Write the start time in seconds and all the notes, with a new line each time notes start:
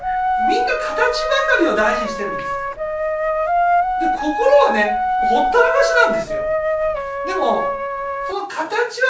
0.00 F#5
0.68 D#5
2.04 C#5
2.77 D#5
3.47 F5
3.81 F#5
4.16 G#5
4.85 F#5
5.55 E5
6.26 D#5
6.95 C#5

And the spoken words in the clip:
みんな形ばかりを大事にしてるんです。で心はねほったらかしなんですよ。でもその形は